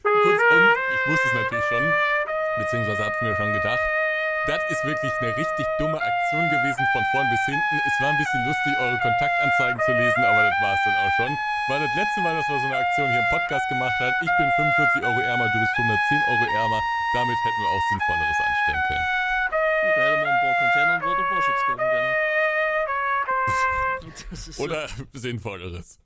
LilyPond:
\new Staff \with { instrumentName = "trumpet" } { \time 4/4 \tempo 4 = 80 gis'8 ais'8 c''4 d''4 dis''4~ | dis''1 | f''4 g''4 gis''4 fis''4 | f''4 dis''8 f''8 g''4 gis''4~ |
gis''4 f''4 fis''4 f''4 | fis''4 gis''4 ais''2 | gis''4 fis''4 dis''4 f''4 | cis''4 dis''4. cis''8 c''4 | }